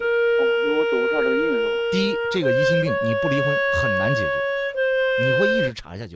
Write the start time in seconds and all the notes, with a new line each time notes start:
0.00 A#4
2.41 C5
2.85 C#5
4.74 C5